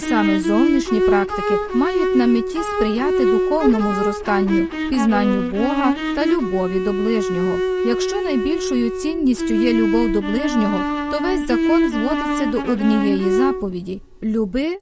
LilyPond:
\new Staff \with { instrumentName = "viola" } { \time 4/4 \tempo 4 = 141 dis'4 e'4 fis'4 gis'4 | fis'2 gis'4 fis'4~ | fis'8 gis'16 a'16 gis'4 fis'8 e'8 dis'8 cis'8 | b4 cis'4 dis'8 e'8 fis'4~ |
fis'1~ | fis'2 e'2 | d'2. e'4 | d'4. cis'16 b16 cis'4 fis'4 | }